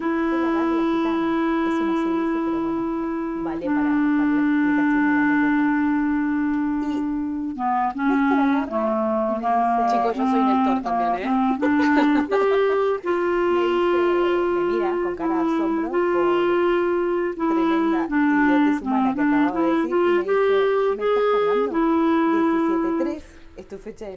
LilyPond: \new Staff \with { instrumentName = "clarinet" } { \time 4/4 \tempo 4 = 83 e'1~ | e'4 d'2.~ | d'2~ d'8 b8 cis'4 | a4 ais4 c'4 ais8 c'8 |
d'4 g'4 f'2~ | f'4 e'4 f'2 | e'4 d'4 c'8 d'8 e'8 f'8 | g'4 gis'4 e'2 | }